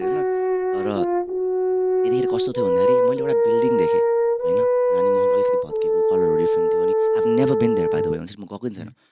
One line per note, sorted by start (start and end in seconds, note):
0.00 0.93 F#4
0.95 1.26 F4
1.27 2.54 F#4
2.54 3.16 B4
3.16 4.39 A#4
4.39 5.65 B4
5.69 8.21 A4